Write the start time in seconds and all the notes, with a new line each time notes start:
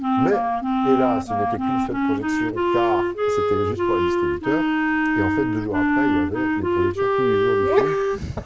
0.00 C4
0.31 A#3
0.61 C4
1.26 A#3
1.56 C4
1.89 C#4
2.19 D#4
2.53 F4
3.14 G#4
3.76 F4
4.40 D#4
5.70 D4
6.31 D#4
6.61 F4
6.95 G4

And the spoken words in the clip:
Mais, et là, ce n'était qu'une seule projection, car c'était juste pour les distributeurs. Et en fait, deux jours après, il y avait les projections tous les jours du film.